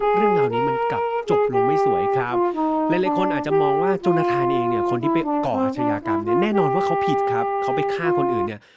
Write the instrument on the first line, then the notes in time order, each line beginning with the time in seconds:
saxophone
0.00 G#4
0.49 A#4
1.26 G#4
1.49 G4
2.28 F4
2.53 D#4
3.01 D4
3.47 G4
3.99 F4
4.99 E4
5.22 D4
5.50 C4
5.75 D4
6.01 E4
6.23 F4
6.49 G4
7.98 F4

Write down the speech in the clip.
เรื่องราวนี้มันกลับจบลงไม่สวยครับหลายๆคนอาจจะมองว่าโจนาธานเองเนี่ยคนที่ไปก่ออาชญากรรมเนี่ยแน่นอนว่าเขาผิดครับ เขาไปฆ่าคนอื่นเนี่ย